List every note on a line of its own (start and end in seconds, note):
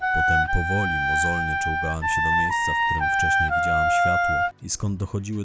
0.00 0.46 F#5
0.46 1.96 G5
2.01 2.49 A5
2.49 2.99 A#5
2.99 3.49 G5
3.49 4.49 F5